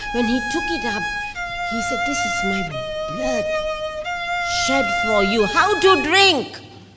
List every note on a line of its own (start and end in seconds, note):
0.00 1.35 G#5
1.35 2.69 F5
2.71 4.04 D#5
4.04 5.38 F5
5.38 6.06 G#5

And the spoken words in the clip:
when he took it up, he said, This is my blood shed for you. How to drink